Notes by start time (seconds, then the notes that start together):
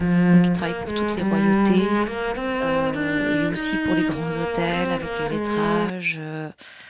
0.00 F3
0.58 A#3
0.87 G#3
1.20 G3
1.78 G#3
2.07 A#3
2.35 C4
2.94 D4
3.54 D#4
4.12 A#3
4.72 C4
5.01 A#3
5.30 G#3